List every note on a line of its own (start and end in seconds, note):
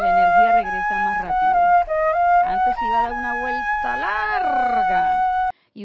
0.00 0.61 F5
0.62 1.24 G#5
1.26 1.53 F#5
1.53 1.83 F5
1.87 2.13 D#5
2.13 2.43 F5
2.43 2.73 F#5
2.76 3.06 A#5
3.09 4.29 G#5
4.29 5.50 F#5